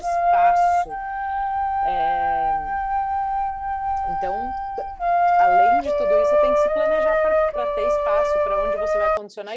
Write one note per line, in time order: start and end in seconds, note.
0.00 0.83 F5
0.83 4.98 G5
4.98 5.81 F5
5.84 6.67 D5
6.67 7.51 D#5
7.52 8.76 D5
8.76 9.17 D#5